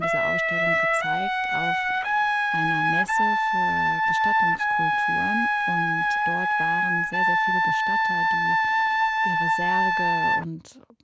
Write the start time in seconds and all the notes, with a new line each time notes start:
0.00 E5
1.01 F#5
2.03 G#5
3.07 A5
4.58 G#5
7.12 A5